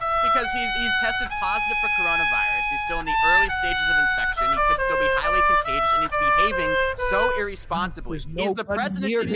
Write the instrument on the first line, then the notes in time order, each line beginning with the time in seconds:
oboe
0.00 E5
0.42 F#5
1.29 G#5
3.06 A5
3.48 F#5
4.36 E5
4.56 D5
4.77 C5
5.22 D5
5.64 E5
6.11 D5
6.50 C5
6.98 B4